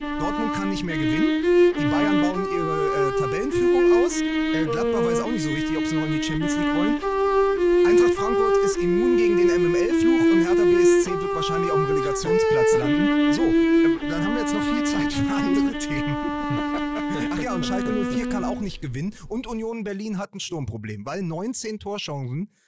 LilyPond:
\new Staff \with { instrumentName = "viola" } { \time 4/4 \tempo 4 = 103 d'4. dis'4 f'8 d'4 | g'2 f'4 dis'4 | ais4 dis'2 d'4 | g'4 f'4 g'4 f'4~ |
f'4 e'4 f'4 g'4~ | g'4 a'4 d'4 e'4 | d'2 cis'4 d'4~ | d'2 b2 | }